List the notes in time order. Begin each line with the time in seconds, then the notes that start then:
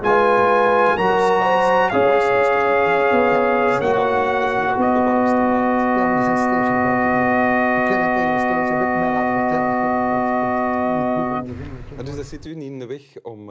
0.00 G#3 F4 B4 G#5
0.96 F#3 F#4 A#4 A#5
1.42 C5
1.89 C#4 G#4 C#5 F5
3.11 B3
3.79 A#3 F#4 F#5
4.75 B3 B4 D#5